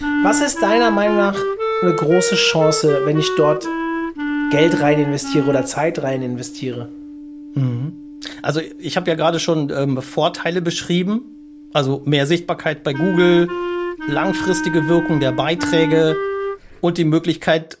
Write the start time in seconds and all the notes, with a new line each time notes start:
0.00 D4
0.52 E4
1.02 F4
1.31 G4
1.56 A4
2.07 A#4
2.58 A4
2.85 G4
3.12 F#4
3.60 E4
4.15 D4
5.20 C#4
5.68 D4
12.91 D#4
13.45 F4
13.97 D#4
15.55 D4
16.05 G4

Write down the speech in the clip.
Was ist deiner Meinung nach eine große Chance, wenn ich dort Geld rein investiere oder Zeit rein investiere? Mhm. Also ich habe ja gerade schon ähm, Vorteile beschrieben, also mehr Sichtbarkeit bei Google, langfristige Wirkung der Beiträge und die Möglichkeit